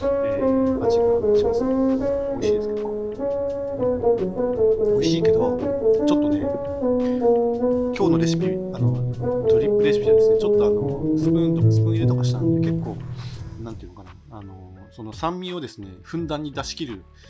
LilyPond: \new Staff \with { instrumentName = "tuba" } { \time 4/4 \tempo 4 = 150 cis'4 c'4 ais4 gis8 ais8 | c'4 cis'4 gis2 | cis'4. b8 ais8 fis8 b8 a8 | gis8 e8 a8 b8 cis'8 a8 d'4 |
cis'4 b4 ais4 b4 | e4 fis4 b,4 b8 a8 | gis4 a4 gis4 cis8 dis8 | e4 a,4 b,4 e4 | }